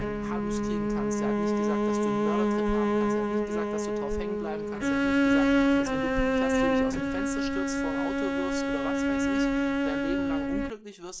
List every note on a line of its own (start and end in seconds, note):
0.00 4.81 G#3
4.81 5.85 C#4
5.85 6.93 C4
6.95 10.70 C#4